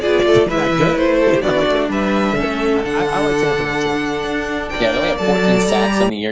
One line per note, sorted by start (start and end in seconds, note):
0.00 0.24 B3
0.00 0.49 F4
0.00 0.25 G#4
0.00 0.47 D5
0.24 0.48 A3
0.24 0.47 A4
0.47 0.70 G#3
0.47 1.42 E4
0.47 1.17 B4
0.47 0.97 E5
0.70 0.93 E3
0.95 1.42 A3
0.95 1.41 C5
1.20 1.32 A4
1.33 1.42 G4
1.41 1.65 B3
1.41 2.36 D4
1.41 1.89 F#4
1.41 1.88 D5
1.67 1.88 A3
1.88 2.35 G3
1.88 2.37 B4
1.88 2.84 E5
2.36 2.83 A3
2.36 2.82 C#4
2.36 4.72 A4
2.84 4.23 D3
2.84 5.18 D4
2.84 4.68 F#5
4.23 4.70 D4
4.68 6.10 D5
4.68 5.15 G5
4.75 5.20 A#3
5.17 5.66 F#3
5.17 5.87 A4
5.17 5.64 A5
5.66 6.10 G3
5.66 6.10 A#5
5.87 6.10 G4